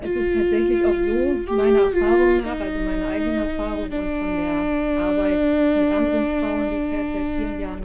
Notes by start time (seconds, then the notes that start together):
0.03 F4
1.47 G4
1.93 F4
2.44 D#4
3.90 D4